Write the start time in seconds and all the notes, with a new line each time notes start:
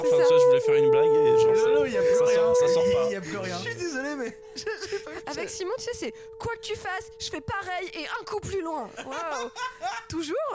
0.00 B4
0.61 A4
1.91 B4
3.18 A4